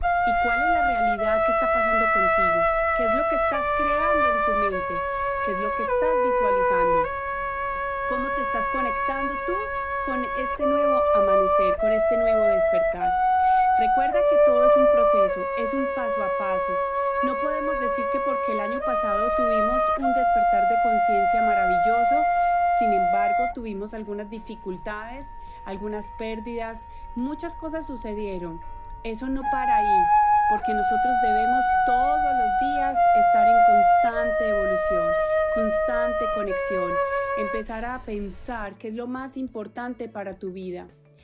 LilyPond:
\new Staff \with { instrumentName = "flute" } { \time 4/4 \tempo 4 = 51 f''4 e''2 d''4 | cis''4 b'4 cis''2~ | cis''4 d''4 e''4 fis''4 | d''4 cis''2. |
dis''4 f''2. | ais''1~ | ais''4 gis''4 fis''2 | f''4 dis''2 cis''4 | }